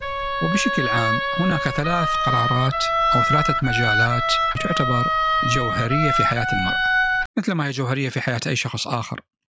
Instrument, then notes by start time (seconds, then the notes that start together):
oboe
0.00 C#5
1.82 D#5
2.71 E5
3.63 F#5
4.09 E5
4.55 D#5
5.88 E5
6.35 F#5